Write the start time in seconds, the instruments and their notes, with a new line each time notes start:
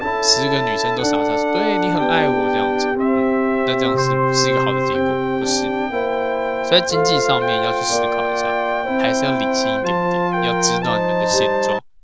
0.00 tuba C#4, trombone E4, horn A4, trumpet A5
0.98 trombone D4, tuba D4, trumpet F#5
1.96 tuba B3, horn G4, trumpet G5
2.95 trombone C4, tuba C4, trumpet E5
3.93 tuba C3, trumpet C5
4.92 tuba C4, trumpet G5
5.42 trombone D4
5.90 tuba A#3, trombone E4, horn C5
6.88 tuba A3, trombone F4, trumpet F5
7.41 trumpet G5
7.88 tuba A#3, horn D5
8.84 tuba C4, trombone E4, horn C5
9.82 tuba F3, trombone F4, trumpet A5
10.32 horn A#4, trumpet G5
10.81 trombone D#4, horn C5, trumpet A5
11.31 tuba G3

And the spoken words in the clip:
十个女生都傻傻说对你很爱我这样子，嗯，那这样是是一个好的结果吗？不是，所以在经济上面要去思考一下。还是要理性一点点，要知道你们的现状，